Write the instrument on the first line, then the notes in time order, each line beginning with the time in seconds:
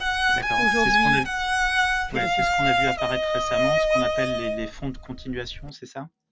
violin
0.00 F#5
0.42 G#5
1.25 F#5
2.15 F5
2.97 D#5